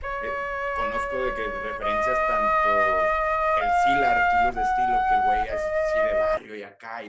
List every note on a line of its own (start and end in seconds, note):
0.02 1.80 C#5
1.80 3.60 D#5
3.60 4.51 F5
4.53 5.44 F#5
5.48 6.37 D#5